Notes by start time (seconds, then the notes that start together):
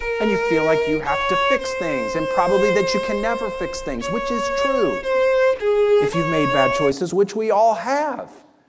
0.00 A#4
1.06 C#5
1.59 C5
4.00 C#5
5.03 C5
5.60 G#4
6.12 C#5